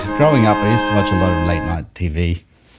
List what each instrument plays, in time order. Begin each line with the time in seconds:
0.00 bassoon G#3, clarinet D#4, flute G#5
0.07 oboe C5